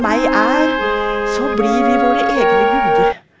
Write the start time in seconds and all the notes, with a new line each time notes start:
0.00 C4 D#4 C5 G#5
0.77 G#3 G#4
1.57 C#4 C#5 F5
2.33 A#3 A#4 G5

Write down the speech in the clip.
meg er, så blir vi våre egne guder.